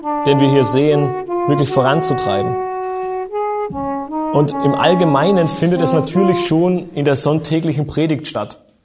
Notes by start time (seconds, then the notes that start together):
0.00 D4
0.85 F#4
1.24 F4
1.65 F#4
3.28 G#4
3.69 C#4
4.07 D#4
4.46 C#4
5.72 C4
6.10 F4